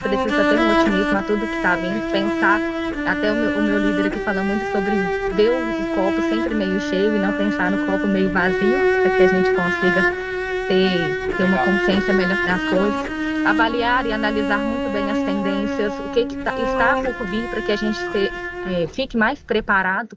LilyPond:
\new Staff \with { instrumentName = "cello" } { \time 4/4 \tempo 4 = 102 c'8 d'8 e'8 d'8 e'2~ | e'4 d'2 g'4~ | g'4 e'2 d'4~ | d'2~ d'16 fis'4.~ fis'16~ |
fis'16 f'4 fis'2 f'8.~ | f'16 fis'8 f'8 dis'8 cis'8 dis'4 cis'8.~ | cis'1 | c'4 f'2. | }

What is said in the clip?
precisa ter um otimismo a tudo que está vindo, pensar. Até o meu, o meu, líder aqui fala muito sobre ver o, o, copo sempre meio cheio e não pensar no copo meio vazio, para que a gente consiga ter, ter uma consciência melhor das coisas, avaliar e analisar muito bem as tendências, o que, que tá, está por vir para que a gente te, é, fique mais preparado